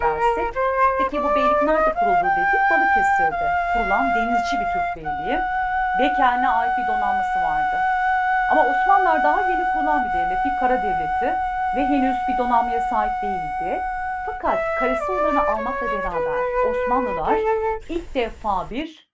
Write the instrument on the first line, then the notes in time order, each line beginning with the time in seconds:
flute
0.00 A#4
0.54 C5
1.12 D5
1.65 D#5
1.94 F5
2.22 G5
3.31 F5
5.02 F#5
14.44 E5
14.99 D5
15.56 C#5
16.11 B4
17.26 A4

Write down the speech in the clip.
dersek? Peki bu beylik nerede kuruldu dedik? Balıkesir'de kurulan denizci bir Türk beyliği ve kendine ait bir donanması vardı. Ama Osmanlılar daha yeni kurulan bir devlet, bir kara devleti ve henüz bir donanmaya sahip değildi. Fakat Karasioğullarını almakla beraber Osmanlılar ilk defa bir